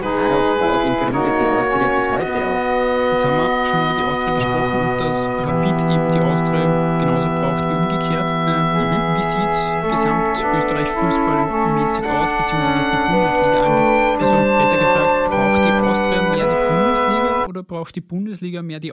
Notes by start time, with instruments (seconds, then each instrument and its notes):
0.00 double bass G#3, saxophone D#4, flute G#4, oboe B4
0.57 saxophone E4
1.10 double bass A#3, saxophone D#4, flute F#4, oboe C#5
1.66 saxophone C#4
2.19 saxophone B3, double bass B3, oboe D#5
4.38 double bass B2
5.45 double bass E3, flute G4, oboe E5
8.72 flute G#4
9.82 double bass A3, saxophone C#4, flute A4
10.39 double bass B3, saxophone D4
10.92 double bass C#4, saxophone E4
11.47 double bass A3, saxophone C#4
12.01 saxophone D4, double bass D4, oboe F#5
12.55 double bass C#4
13.10 double bass B3, flute B4
13.63 double bass A3, oboe G5
14.17 double bass G3, flute C5, oboe A5
14.77 double bass F#3
15.28 double bass G3, flute B4, oboe G5
15.82 oboe F#5
16.38 double bass G#3, saxophone B3, oboe E5